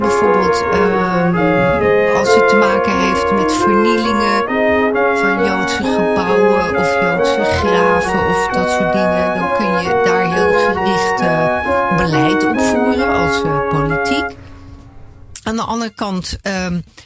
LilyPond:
<<
  \new Staff \with { instrumentName = "trumpet" } { \time 4/4 \tempo 4 = 134 cis''2. f''4 | dis''4 f''4 cis''2 | c''4 cis''4 dis''4 f''4 | fis''4 gis''2 f''4 |
fis''4 gis''4 ais''4 fis''4 | gis''2 fis''4 gis''4 | ais''4 gis''2 fis''4 | gis''8 fis''8 f''4 cis''4 f''4 | }
  \new Staff \with { instrumentName = "horn" } { \time 4/4 gis'4 ais'4. c''8 cis''4 | c''2~ c''8 ais'16 a'16 ais'4 | a'4 ais'4 gis'2 | ais'4 gis'4 c''4 cis''4~ |
cis''4 b'4 ais'4 dis''4~ | dis''4 cis''8 b'8 ais'4 b'4 | ais'4 dis''4 cis''8 b'8 ais'4 | gis'1 | }
  \new Staff \with { instrumentName = "trombone" } { \time 4/4 f'2 fis'4 gis'4~ | gis'4 f'2.~ | f'2 dis'4 cis'4~ | cis'4 dis'4 gis'2 |
cis'8 dis'8 f'4 fis'2~ | fis'4 f'4 fis'4. f'8 | fis'2 f'4 fis'4 | dis'4 cis'2. | }
  \new Staff \with { instrumentName = "tuba" } { \time 4/4 cis'8 b8 ais8 gis8 fis8 f8 dis8 cis8 | gis4 a4 ais8 c'8 cis'8 dis'8 | f'4 ais4 c'4 cis'4 | ais4 c'4 gis4 cis'4 |
ais4 gis4 fis4 b4~ | b4 cis'4 ais4 gis4 | fis4 b4 cis'4 dis'4 | c'4 cis'2. | }
>>